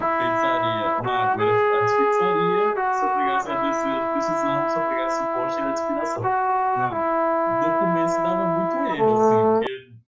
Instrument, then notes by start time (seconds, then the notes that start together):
trombone
0.00 E4
1.04 F#4
1.38 G#4
2.76 F#4
3.45 E4
6.23 F#4
6.91 E4
8.96 A3